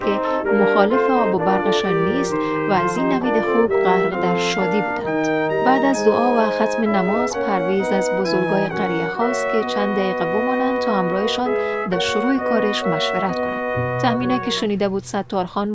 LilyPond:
<<
  \new Staff \with { instrumentName = "trumpet" } { \time 4/4 \tempo 4 = 131 g'8 a'8 ais'4 c''4 d''4~ | d''4 c''2 d''4 | e''4 f''2 g''4 | ais''4 gis''2 e''4 |
fis''2 gis''4 fis''4 | e''4 dis''2.~ | dis''4 e''4 fis''4 dis''4 | e''4 dis''2 cis''4 | }
  \new Staff \with { instrumentName = "horn" } { \time 4/4 dis'4 d'4 c'4 f'4 | ais'2 a'8 g'8 f'4 | g'4 a'4 ais'2~ | ais'4 c''2 gis'4 |
cis''4 b'2 ais'4 | cis''4 b'2.~ | b'2 cis''4 b'4 | cis''4 b'2~ b'8 ais'8 | }
  \new Staff \with { instrumentName = "trombone" } { \time 4/4 c'4 ais4 f'8 dis'8 d'4 | g'2 f'8 dis'8 d'8 c'8 | ais4 c'4 d'4 dis'4~ | dis'2. e'8 dis'8 |
cis'4 dis'4 e'8 dis'8 cis'4 | fis'1~ | fis'4 gis'4 fis'2~ | fis'2.~ fis'8. e'16 | }
  \new Staff \with { instrumentName = "tuba" } { \time 4/4 c'4 g4 a4 ais8 a8 | g8 f8 dis4 f4 ais8 a8 | g4 f4 ais4 dis4 | g4 gis2 cis'8 b8 |
ais4 b4 e4 fis4 | ais4 b2.~ | b8 ais8 gis4 ais4 b4 | ais4 b4 b,4 fis4 | }
>>